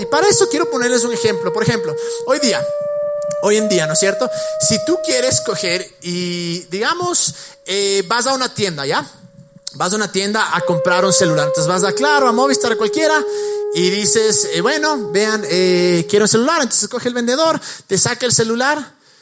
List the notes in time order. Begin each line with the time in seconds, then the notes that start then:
0.00 A#4
2.36 D5
3.56 D#5
5.89 C#5
10.58 C5
11.75 G#4